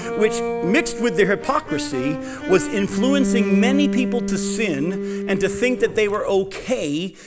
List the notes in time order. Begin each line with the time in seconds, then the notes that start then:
0.00 A#3
1.42 D#4
1.67 D4
1.91 C4
2.39 D4
2.87 G3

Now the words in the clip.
which, mixed with their hypocrisy, was influencing many people to sin and to think that they were okay